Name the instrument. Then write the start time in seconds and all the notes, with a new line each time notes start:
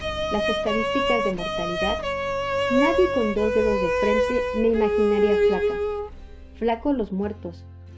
violin
0.00 D#5
0.66 C#5
1.38 D#5
2.02 C#5
3.36 B4
4.73 G#4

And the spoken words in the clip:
las estadísticas de mortalidad, nadie con dos dedos de frente me imaginaría flaca. Flaco los muertos,